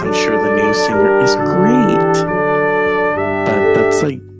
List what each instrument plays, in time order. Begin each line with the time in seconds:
0.00 tuba F#3, trombone D4, horn A4, trumpet D5
0.91 tuba G3, horn G4, trumpet A#4
1.37 tuba D3, horn F#4, trumpet A4
1.82 tuba E3, horn G4
2.27 tuba F#3, horn A4, trumpet D5
3.14 tuba G3, horn G4, trumpet E5
3.62 tuba A3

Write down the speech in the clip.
I'm sure the new singer is great. But that's like